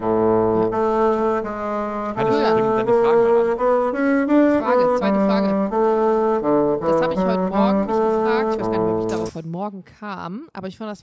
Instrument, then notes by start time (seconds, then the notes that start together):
bassoon
0.00 A2
0.71 A3
1.43 G#3
2.15 A3
2.85 A#3
3.57 B3
3.92 C#4
4.27 D4
4.64 B3
5.00 G3
5.69 A3
6.41 D3
6.80 E3
7.15 F#3
7.51 G3
7.86 A3
8.57 A2